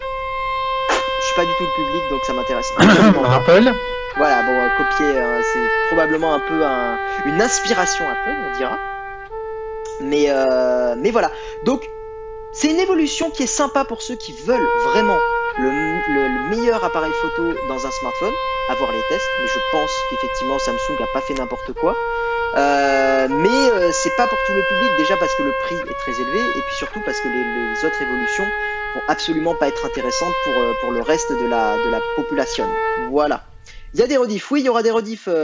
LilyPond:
\new Staff \with { instrumentName = "oboe" } { \time 4/4 \tempo 4 = 58 c''2. b'4 | g'4 a'4 g'2~ | g'4 a'2.~ | a'2 ais'4 gis'4 |
ais'4 c''2.~ | c''4 ais'4 gis'8 ais'8 c''4~ | c''4 cis''4 gis'2~ | gis'8 ais'8 c''4 ais'4. a'8 | }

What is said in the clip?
Je suis pas du tout le public, donc ça m'intéresse. Apple Voilà, bon, euh, copier, hein, c'est probablement un peu une inspiration Apple, on dira. Mais, mais voilà. Donc, c'est une évolution qui est sympa pour ceux qui veulent vraiment le, meilleur appareil photo dans un smartphone, à voir les tests, mais je pense qu'effectivement Samsung n'a pas fait n'importe quoi. Euh, mais euh, c'est pas pour tout le public, déjà parce que le prix est très élevé, et puis surtout parce que les, autres évolutions vont absolument pas être intéressantes pour, euh, pour le reste de la, de la population. Voilà. Il y a des rediffs, oui, il y aura des rediffs,